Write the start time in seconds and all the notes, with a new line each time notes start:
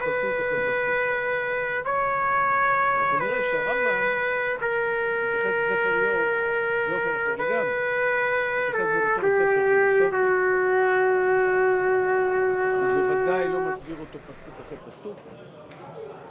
0.00 B4
1.85 C#5
3.19 B4
4.61 A#4
7.38 B4
8.73 A4
9.22 G4
10.12 F#4